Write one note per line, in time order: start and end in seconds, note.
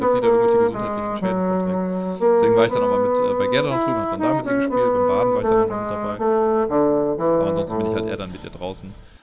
0.00 0.21 B3
0.21 0.71 A#3
0.72 1.20 G#3
1.20 2.19 F#3
2.19 2.68 A#3
2.68 3.67 B3
3.69 4.18 E4
4.18 4.43 D#4
4.44 4.69 C#4
4.69 5.42 B3
5.42 5.66 A3
5.68 6.18 G#3
6.18 6.67 A3
6.68 7.17 D3
7.17 7.66 E3
7.66 8.16 A2